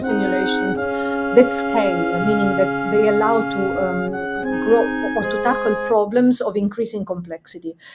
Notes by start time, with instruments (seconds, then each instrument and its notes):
0.00 tuba C4, clarinet D#4 F#5, horn G#4
0.75 tuba C#4, clarinet C#4 F5
2.21 tuba C#3
3.73 tuba C#4
4.11 clarinet F#5
4.42 tuba C4, clarinet D#4 G#5
5.20 tuba G#3, clarinet G#4, horn C5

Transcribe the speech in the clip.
simulations that scale, meaning that they allow to um, grow or to tackle problems of increasing complexity.